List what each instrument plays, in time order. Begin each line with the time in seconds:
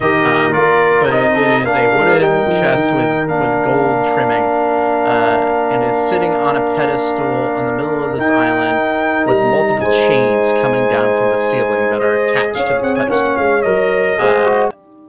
0.00 tuba D#3, trombone G4, horn A#4, trumpet D#5
0.52 tuba A#3, trombone F4, trumpet D5
1.10 tuba C4, trombone D#4, trumpet D#5
1.34 horn A4
1.62 tuba A#3, trombone D4, horn A#4, trumpet F5
1.93 tuba G#3
2.18 tuba G3, trombone D#4, trumpet G5
2.46 tuba F3
2.74 tuba D#3
3.27 tuba A#3, trombone D4, trumpet F5
8.16 tuba D#4, trombone D#4, trumpet G5
9.24 tuba G3, trumpet A#5
9.80 tuba G#3, horn C5, trumpet G#5
11.98 trombone G#4, trumpet D#5
12.54 tuba C#4, horn C#5, trumpet F5
12.80 tuba C4, trumpet F#5
12.95 trumpet G#5
13.07 tuba A#3, trombone C#4, trumpet F#5
13.36 tuba G#3, trumpet F5
13.62 tuba F#3, trombone A#4, trumpet D#5
14.18 tuba G#3, trombone G#4, horn C5
14.45 trombone F#4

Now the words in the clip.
um, but it is a wooden chest with with gold trimming, uh, and is sitting on a pedestal on the middle of this island with multiple chains coming down from the ceiling that are attached to this pedestal. Uh,